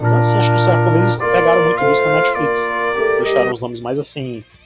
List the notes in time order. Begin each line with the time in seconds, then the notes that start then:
0.00 A#2 D4 F4 A#4
1.19 A#3 F4 A#4 D5
1.76 A3 C5 F5
2.34 A#3 A#4 D5
2.94 A3 G4
3.23 G3 D#5